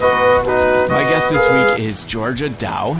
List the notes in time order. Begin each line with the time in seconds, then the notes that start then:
0.00 B3 F#4 B4 D#5
0.44 D#4 F#4 B4
0.88 F#4 B4 D#5
1.33 A#3 G#4 F5
1.55 G#3